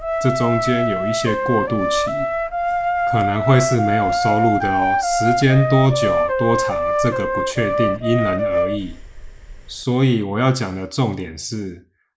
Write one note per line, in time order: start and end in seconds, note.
0.00 1.25 E5
1.25 1.66 C5
1.66 2.07 D5
2.07 2.49 E5
2.50 3.34 F5
3.34 3.76 E5
3.76 4.60 F5
4.60 5.02 G5
5.02 5.44 F5
5.46 5.88 D#5
5.90 6.28 D5
6.28 6.70 C5
6.70 7.11 D5
7.11 7.53 C5
7.55 7.97 D5
8.00 8.38 D#5
8.38 8.80 D5